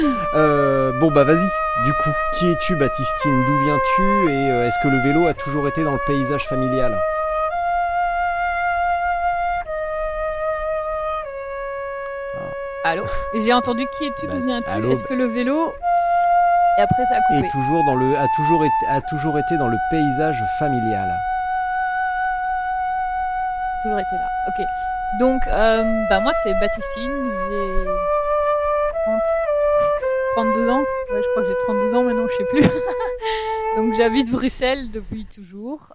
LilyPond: \new Staff \with { instrumentName = "flute" } { \time 4/4 \tempo 4 = 56 d''4 dis''2 c''4 | f''4 cis''4 dis''4 f''4~ | f''4 dis''4. cis''4.~ | cis''2~ cis''8. f''4 fis''16~ |
fis''16 gis''8 a''4 fis''2~ fis''16~ | fis''1 | e''4 cis''4 d''4 e''8 d''8 | c''4 b'2 a'4 | }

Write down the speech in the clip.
Euh, bon bah vas-y. Du coup, qui es-tu, Baptistine? D'où viens-tu? Et euh, est-ce que le vélo a toujours été dans le paysage familial? Ah. Allô? J'ai entendu qui es-tu D'où bah, viens-tu? Est-ce que le vélo et après ça a coupé? Et toujours dans le a toujours été a toujours été dans le paysage familial. Toujours été là. Ok. Donc euh, bah moi c'est Baptistine. J'ai 32 ans. Ouais, je crois que j'ai 32 ans maintenant, je sais plus. Donc j'habite Bruxelles depuis toujours.